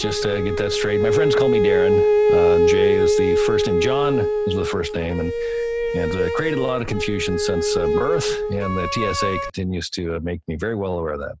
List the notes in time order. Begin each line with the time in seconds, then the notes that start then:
0.00 G#4
5.09 A#4
6.89 G#4
8.61 C#5